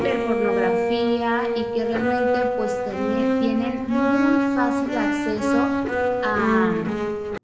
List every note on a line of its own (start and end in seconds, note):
0.00 1.97 A#3
1.97 2.92 B3
2.92 3.89 C4
3.89 4.87 C#4
4.87 5.37 D4
5.37 5.86 C#4
5.87 6.36 B3
6.38 6.87 A3
6.87 7.36 G#3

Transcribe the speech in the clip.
ver pornografía y que realmente pues tienen muy fácil acceso a,